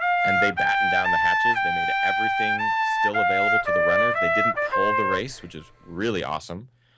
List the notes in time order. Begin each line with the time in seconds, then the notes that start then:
0.00 F5
0.56 G5
1.03 A5
1.55 G5
2.58 A5
3.13 F5
3.65 D5
4.14 E5
4.55 D5
4.71 C5